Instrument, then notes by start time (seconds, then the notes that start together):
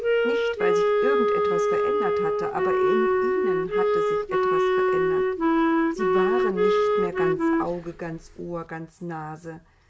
clarinet
0.00 A#4
0.56 G#4
2.55 F#4
3.68 G#4
4.29 F#4
5.37 E4
5.95 F#4
6.53 G#4
7.12 F#4
7.35 E4